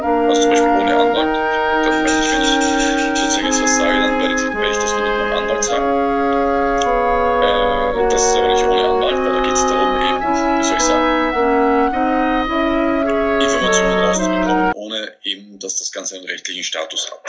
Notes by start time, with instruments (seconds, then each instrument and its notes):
0.00 bassoon A#3, clarinet D4, oboe A#4, flute F5
1.14 clarinet D#4, bassoon D#4, flute G5
2.31 bassoon C#4
3.39 bassoon C4, oboe G#4, flute G#5
4.52 bassoon G#3, clarinet G#4, oboe C5
5.66 bassoon C#4, oboe C#5, flute F5
6.83 bassoon B3
7.93 bassoon A#3, clarinet F#4, flute F#5
9.06 bassoon C4, oboe D#5, flute G#5
10.20 bassoon C#4, clarinet E4, oboe E5
10.76 bassoon B3, clarinet D#4
11.30 bassoon A#3, flute F#5
11.37 clarinet C#4
11.92 bassoon C4, clarinet D#4, oboe D#5
12.46 bassoon C#4, clarinet E4, flute E5
13.03 clarinet G#4, oboe C#5
13.60 bassoon F#3, clarinet A4, flute D#5
14.15 clarinet D#4, oboe C5, flute E5
14.45 oboe A#4, flute F#5